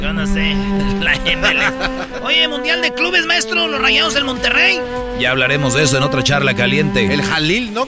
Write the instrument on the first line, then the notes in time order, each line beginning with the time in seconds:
cello
0.00 G3
1.03 C4
2.09 B3
3.13 A3
4.18 B3
5.28 C4
6.29 G3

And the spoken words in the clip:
Yo no sé. La MLS. Oye, Mundial de Clubes, maestro, los rayados del Monterrey. Ya hablaremos de eso en otra charla caliente. El Jalil, ¿no?